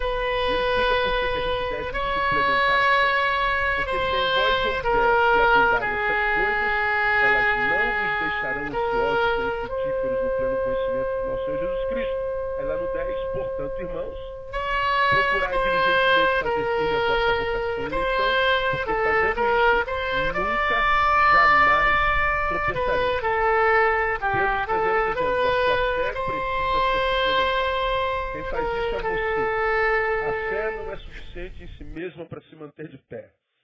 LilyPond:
\new Staff \with { instrumentName = "oboe" } { \time 4/4 \tempo 4 = 62 b'2 cis''2 | c''4 ais'4 gis'2~ | gis'4 ais'4 c''2~ | c''2. cis''4 |
c''4 ais'4. c''4 a'8 | ais'8 c''8 d''2~ d''8 b'8 | a'4 g'8 a'8 b'4 c''4~ | c''4. ais'8 a'2 | }